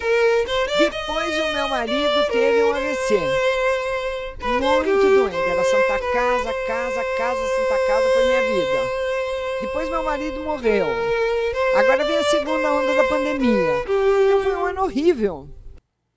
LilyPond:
\new Staff \with { instrumentName = "violin" } { \time 4/4 \tempo 4 = 130 ais'4 c''8 d''8 dis''2 | d''4 ais'4 c''2~ | c''4. b'8 c''8 g'4 c''8~ | c''4 b'4 c''2~ |
c''1~ | c''2. ais'4~ | ais'4 c''4 d''4 c''4~ | c''4 b'4 g'2 | }